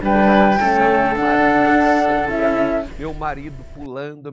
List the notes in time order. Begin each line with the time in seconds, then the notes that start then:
0.00 G3 D4 B4 G5
0.59 A3 C#4 A4
1.15 D4 F#5
2.28 C#4 E4 E5